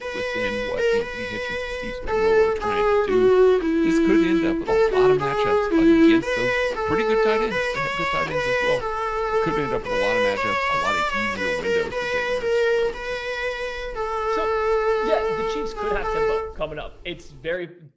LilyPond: \new Staff \with { instrumentName = "viola" } { \time 4/4 \tempo 4 = 116 b'4. ais'8 b'2 | a'4 gis'4 fis'4 e'4~ | e'4 a'8 fis'8 gis'4 e'4 | b'4 a'4. b'8 cis''4 |
b'4 a'2 b'4 | cis''4 d''8 cis''8 b'8 ais'8 b'4 | ais'4 b'2 a'4~ | a'2~ a'8 gis'8 a'4 | }